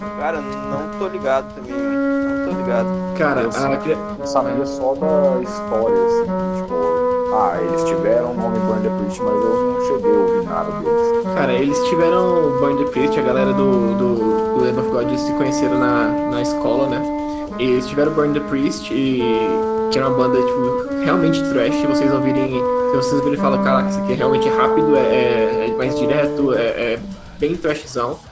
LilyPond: \new Staff \with { instrumentName = "bassoon" } { \time 4/4 \tempo 4 = 72 gis2 cis'4 fis4 | gis4 cis4 fis8 gis8 ais8 fis8 | b4 e4 fis4 b4 | ais8 gis8 ais8 fis8 b4. a8 |
g4 a4 d'2~ | d'4 gis2 a4 | b4 cis'4 d'4 b4 | g4 a2 d4 | }